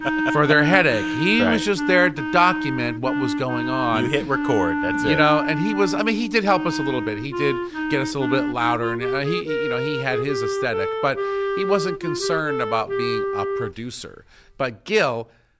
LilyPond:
\new Staff \with { instrumentName = "clarinet" } { \time 4/4 \tempo 4 = 140 dis'4 d'4 dis'2 | d'4 dis'2 d'4 | dis'2 d'2~ | d'2. dis'4~ |
dis'4 f'4 dis'4 d'4 | dis'8 f'8 g'8 gis'8 ais'4. gis'8 | g'4 a'4 g'2 | f'8 g'8 a'4 g'2 | }